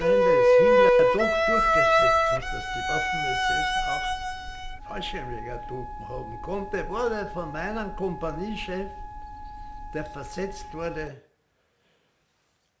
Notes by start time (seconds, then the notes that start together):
0.00 B4
1.18 E5
2.41 F#5
4.78 G#5